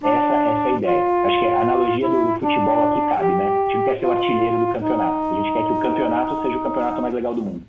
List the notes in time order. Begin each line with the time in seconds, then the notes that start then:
0.01 D4
0.81 F4
1.98 E4
2.39 D4
3.17 G4
3.97 F4
4.77 D#4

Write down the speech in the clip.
Essa, essa é a ideia. Acho que a analogia do, do futebol aqui cabe, né? A gente não quer ser o artilheiro do campeonato. A gente quer que o campeonato seja o campeonato mais legal do mundo.